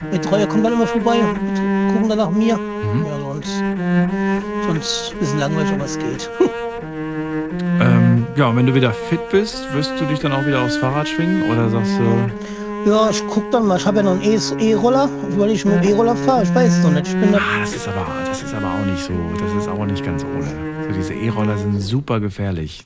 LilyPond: \new Staff \with { instrumentName = "cello" } { \time 4/4 \tempo 4 = 88 dis4 ais8 gis8 g4 gis4~ | gis4 g8 f8 g8 gis8 ais8 gis8 | g8 dis8 ais4 dis4 f4 | ais2 c'4 d'4 |
dis'4 g4 gis2 | cis2. f16 cis8. | f4 fis8 gis8 ais8 c'8 cis'4 | gis4 cis4 dis4 gis4 | }